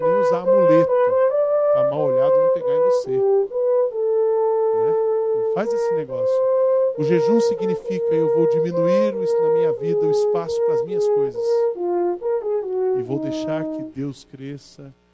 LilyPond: \new Staff \with { instrumentName = "horn" } { \time 4/4 \tempo 4 = 138 b'4 c''4 b'8 c''8 d''4~ | d''8 c''4. b'4 g'4 | b'4 a'2.~ | a'4 ais'4 c''2 |
ais'4. a'8 ais'2 | c''4 ais'4. gis'4. | ais'4 gis'4 ais'4 f'4 | ais'8 gis'8 fis'4 dis'2 | }